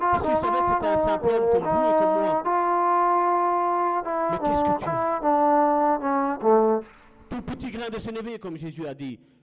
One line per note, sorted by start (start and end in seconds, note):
0.00 0.20 F4
0.23 0.42 D#4
0.42 0.81 F4
0.81 1.20 D#4
1.20 1.60 A#3
1.64 2.44 D#4
2.44 4.04 F4
4.04 4.40 E4
4.40 4.80 D4
4.85 5.21 E4
5.21 5.99 D4
5.99 6.39 C#4
6.42 6.82 A3